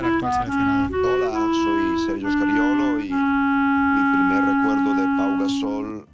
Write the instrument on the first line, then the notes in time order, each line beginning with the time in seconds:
clarinet
0.00 E4
0.22 B3
0.45 C#4
0.89 F#4
1.31 E4
2.20 D4
3.06 C#4